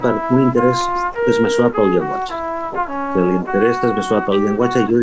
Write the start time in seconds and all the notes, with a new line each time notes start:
0.00 E4
0.56 F4
1.14 A#4
1.73 G#4
2.00 F#4
2.29 E4
2.75 F4
2.87 C#4
3.46 F#4
4.31 G4
4.60 F#4